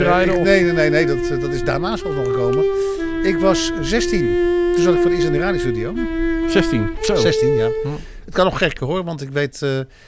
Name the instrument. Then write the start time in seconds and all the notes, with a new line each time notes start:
viola
0.00 F4
2.00 G4
2.97 E4
3.95 F4
5.95 E4
6.97 A4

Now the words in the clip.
draaide? Ik, of? nee, nee, nee, nee dat, dat is daarna zelfs nog gekomen. Ik was 16. Toen zat ik voor het eerst in de radiostudio. 16, zo. 16, ja. Hm. Het kan nog gekker hoor, want ik weet, uh,